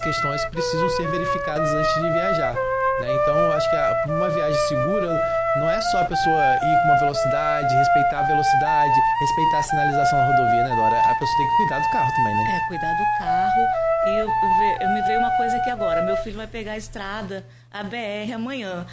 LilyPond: \new Staff \with { instrumentName = "flute" } { \time 4/4 \tempo 4 = 118 e''4 b'4 cis''4 dis''4 | e''4 c''4 d''4 e''4 | d''2 e''4. f''8 | g''4 f''4 e''4 f''4 |
g''4 a''4 ais''4 g''8 f''8~ | f''4 a''4 ais''4 a''4~ | a''4 gis''4 fis''4 e''4 | a''4 fis''2 e''4 | }